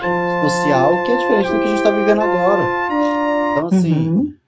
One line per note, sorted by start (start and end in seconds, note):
0.00 0.74 F3
0.00 1.45 F4
0.00 2.90 C5
0.00 1.43 A5
0.74 1.46 F4
1.43 2.20 E4
1.43 2.17 G4
1.43 2.15 G5
2.19 3.62 F4
2.19 2.88 F4
2.19 2.89 A5
2.88 3.61 D4
2.88 3.62 D5
2.88 3.62 A#5